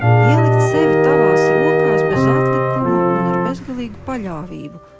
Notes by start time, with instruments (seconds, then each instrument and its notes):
0.00 tuba A#2, trombone D4, horn G#4, trumpet F5
0.33 horn G4, trumpet D#5
0.71 tuba D#3, trombone A#3
2.14 tuba C3, trombone C4
2.80 tuba F3, horn F4, trumpet A4